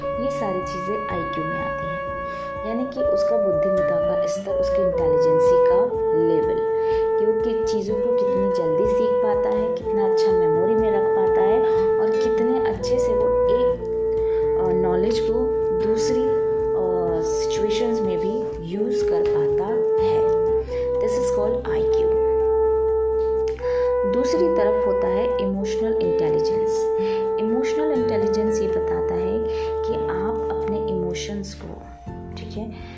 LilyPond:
\new Staff \with { instrumentName = "horn" } { \time 4/4 \tempo 4 = 61 cis''2. d''4~ | d''8 cis''8 b'4 a'2 | b'2 a'2~ | a'4 b'4 a'2~ |
a'2. gis'4 | a'4 b'4 a'2 | b'2 a'2~ | a'1 | }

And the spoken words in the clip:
ये सारी चीज़ें आईक्यू में आती हैं। यानी कि उसका बुद्धिमत्ता का स्तर, उसके इंटेलिजेंसी का लेवल कि वो किस चीज़ों को कितनी जल्दी सीख पाता है, कितना अच्छा मेमोरी में रख पाता है, और कितने अच्छे से वो एक नॉलेज को दूसरी सिचुएशंस में भी यूज़ कर पाता है। This is called I Q दूसरी तरफ़ होता है इमोशनल इंटेलिजेंस इमोशनल इंटेलिजेंस ये बताता है कि आप अपने इमोशंस को, ठीक है,